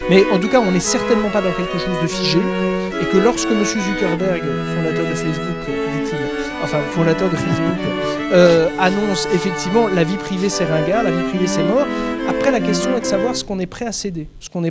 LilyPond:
<<
  \new Staff \with { instrumentName = "violin" } { \time 4/4 \tempo 4 = 143 b'4 fis''4 e''2 | dis''4 cis''2 e''4 | fis''2 e''2~ | e''2~ e''8 fis''4.~ |
fis''8 e''2 d''4 e''8~ | e''8 fis''2.~ fis''8~ | fis''4 d''4 e''4 d''4 | e''4 c''4 d''4 c''4 | }
  \new Staff \with { instrumentName = "violin" } { \time 4/4 fis'2 b'4 cis''4~ | cis''8 b'8 ais'2 gis'4 | cis''4 b'8 a'8 gis'2~ | gis'4. a'2 b'8~ |
b'4. e'4 fis'4 a'8~ | a'1~ | a'4 g'2~ g'8 f'8 | e'2 f'4 e'4 | }
  \new Staff \with { instrumentName = "viola" } { \time 4/4 dis'4 cis'4 gis'4 fis'4~ | fis'2. e'4~ | e'4 dis'4 b2~ | b4. cis'4 d'4.~ |
d'4. cis'4 d'4. | cis'8 d'2.~ d'8~ | d'2 c'4 d'4 | b4 c'4. b8 c'4 | }
  \new Staff \with { instrumentName = "cello" } { \time 4/4 b4 ais4 gis4 ais4 | b4 fis2 cis'8 b8 | a4 b4 e2~ | e4. a4 d'8 cis'8 b8 |
a8 g8 fis8 g8 e8 fis8 d8 a8~ | a8 d2.~ d8~ | d4 b4 c'4 g4 | gis4 a4 f8 g8 c4 | }
>>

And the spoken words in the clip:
Mais en tout cas, on n'est certainement pas dans quelque chose de figé et que lorsque M. Zuckerberg, fondateur de Facebook, dit-il, enfin fondateur de Facebook, euh, annonce effectivement la vie privée c'est ringard, la vie privée c'est mort, après la question est de savoir ce qu'on est prêt à céder, ce qu'on est